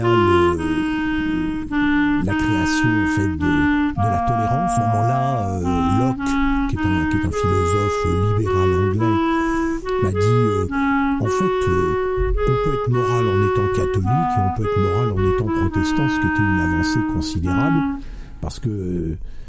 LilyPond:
\new Staff \with { instrumentName = "clarinet" } { \time 4/4 \tempo 4 = 107 f'4 dis'2 d'4 | dis'2 d'4 ais4~ | ais2 c'4 cis'4 | dis'4 gis'2 fis'4 |
e'4. fis'8 gis'4 cis'4 | fis'2 gis'4 fis'4~ | fis'4 b4 gis'4 fis'8 e'8 | dis'2. cis'4 | }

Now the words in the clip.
a la création en de la tolérance. À ce moment-là, euh, Locke, qui est un philosophe libéral anglais, m'a dit euh, en fait euh, on peut être moral en étant catholique et on peut être moral en étant protestant, ce qui était une avancée considérable parce que